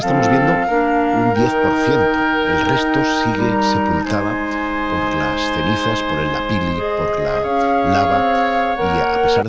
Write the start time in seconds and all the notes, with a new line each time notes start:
0.00 F3 C4 A4 F5
0.66 A#3 D4 A#4
1.34 D#3 D#4 G5
2.73 D#4
3.36 G3 A#5
4.04 G#3 C5 G#5
6.76 G#4 D#5
7.43 C#4 C#5 F5
8.09 C4
8.75 A#3 A#4 F#5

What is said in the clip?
estamos viendo un 10%, el resto sigue sepultada por las cenizas, por el lapili, por la lava y a pesar